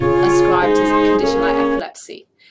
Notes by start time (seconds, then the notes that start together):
0.00 C#3 F4 G#4 C#5
0.60 G#3 D#4 C5
1.19 A#3 C#4 C#5